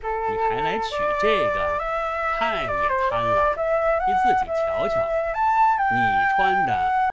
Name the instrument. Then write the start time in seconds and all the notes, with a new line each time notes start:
flute
0.02 A4
0.91 D5
1.79 E5
2.67 D5
2.88 C5
3.10 D5
3.56 E5
3.99 F#5
4.47 E5
5.33 A5
5.77 G5
6.66 F#5